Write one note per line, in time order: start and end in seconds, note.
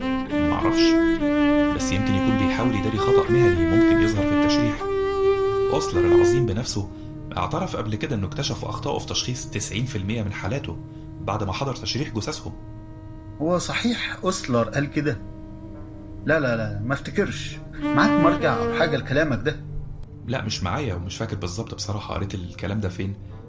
0.00 0.27 C4
0.30 0.60 D4
0.60 1.19 E4
1.19 1.77 D4
1.77 2.95 C4
2.95 3.25 G4
3.27 3.56 F4
3.56 4.15 E4
4.15 4.75 D4
4.78 5.93 G4
5.93 6.52 F4
6.52 17.81 D#4
17.81 18.39 D4
18.39 18.99 A#3